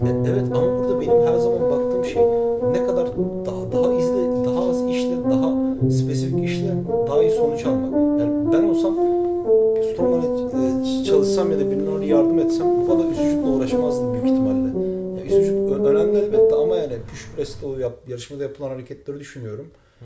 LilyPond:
\new Staff \with { instrumentName = "tuba" } { \time 4/4 \tempo 4 = 114 b,4 b4 ais4 b4 | ais4 b4 fis4 b4~ | b2 c'4 c4 | f4 ais8 a8 ais8 c'8 d'4 |
e'4 f'4 a4 b4 | c'4 g2 e'4 | f'8 e'8 d'8 c'8 b4 c'4 | fis4 g4 gis4 a4 | }